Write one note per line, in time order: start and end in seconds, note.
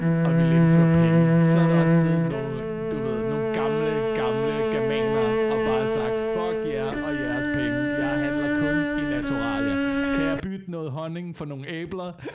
0.00 2.30 E3
2.30 6.92 A3
6.93 9.23 D4
9.23 10.38 C#4